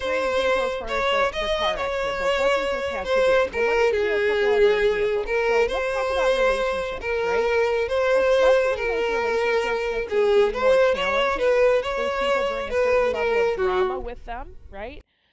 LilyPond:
\new Staff \with { instrumentName = "violin" } { \time 4/4 \tempo 4 = 137 c''2 cis''4 dis''4 | cis''2. c''4 | ais'4 gis'2. | ais'4 c''2. |
ais'2 c''2 | ais'2. gis'4 | c''4 cis''4 b'4 cis''4~ | cis''4 b'4 ais'4 fis'4 | }